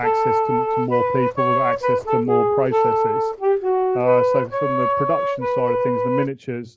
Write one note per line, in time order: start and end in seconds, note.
0.02 0.88 A4
0.88 1.33 B4
1.34 1.79 C#5
1.80 2.02 B4
2.05 2.24 A4
2.24 2.68 G#4
2.68 3.35 A4
3.37 3.59 G4
3.59 4.03 F#4
4.03 4.48 B4
4.49 5.38 C#5
5.38 6.28 B4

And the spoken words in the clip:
access to, to more people, we've got access to more processes. Uh, so from the production side of things, the miniatures